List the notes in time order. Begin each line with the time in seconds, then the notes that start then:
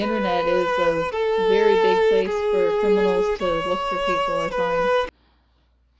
0.00 B4
1.12 A4
2.25 G#4
3.39 C#5
4.50 B4